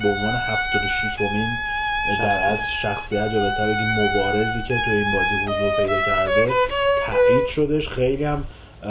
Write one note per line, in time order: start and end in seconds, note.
0.00 1.17 F#5
1.17 3.07 G#5
3.11 4.69 F#5
4.69 5.47 G#5
5.47 5.87 D#5
5.87 6.27 E5
6.27 6.47 C#5
6.48 6.68 B4
6.69 7.09 C#5
7.11 7.51 B4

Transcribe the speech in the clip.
به عنوان 76 امین در. از شخصیت یا بهتر بگیم مبارزی که توی این بازی حضور پیدا کرده تایید شدش. خیلی هم